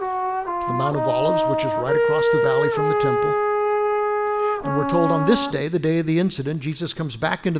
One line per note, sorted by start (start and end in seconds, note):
0.00 0.46 F#4
0.46 0.92 F4
0.93 1.85 D#4
1.86 2.75 A#4
2.75 4.60 G#4
4.62 5.53 C#4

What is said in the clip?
to the Mount of Olives, which is right across the valley from the temple. And we're told on this day, the day of the incident, Jesus comes back into